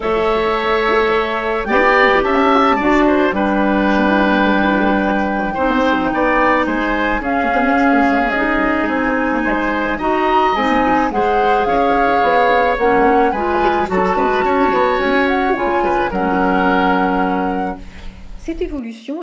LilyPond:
<<
  \new Staff \with { instrumentName = "flute" } { \time 4/4 \tempo 4 = 108 e''2. g''4 | a''2 g''2~ | g''1 | gis''4 f''2 dis''4 |
gis''2 ais''4 gis''4 | fis''4 f''2 fis''4 | gis''4 a''2 gis''8 fis''8 | gis''4 fis''2. | }
  \new Staff \with { instrumentName = "oboe" } { \time 4/4 cis''2. d''4 | e''4 d''8 c''8 b'2~ | b'2 c''4 d''4 | c''4 gis'2.~ |
gis'4 c''4 dis''2 | c''4 cis''2. | b'4 a'8 b'8 cis''2~ | cis''8 b'8 ais'2. | }
  \new Staff \with { instrumentName = "clarinet" } { \time 4/4 a'2. g'4~ | g'4 fis'4 d'2~ | d'2 dis'2~ | dis'4 cis'2 dis'4~ |
dis'2 fis'4 dis'4 | gis'2. cis'4 | f'4 fis'2. | f'4 cis'2. | }
  \new Staff \with { instrumentName = "bassoon" } { \time 4/4 a2. b4 | cis'4 d'4 g2~ | g2 c'4 b4 | gis4 cis'2. |
c'4 gis4 dis'4 c'4 | gis4 cis'4 b4 ais4 | gis4 fis8 gis8 cis'8 b8 cis'4 | cis4 fis2. | }
>>